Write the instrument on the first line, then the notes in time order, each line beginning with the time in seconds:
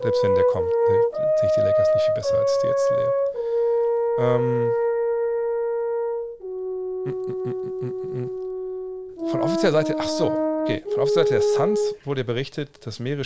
horn
0.00 B4
0.55 A#4
1.13 D#5
2.22 C#5
3.34 A#4
6.39 F#4
9.17 E4
9.69 D#4
10.85 G#4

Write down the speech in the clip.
Selbst wenn der kommt, ne, sehe ich die Lakers nicht viel besser, als ich die jetzt sehe. Ähm, mm, mm, mm, von offizieller Seite, ach so, okay, von offizieller Seite der Suns wurde berichtet, dass mehrere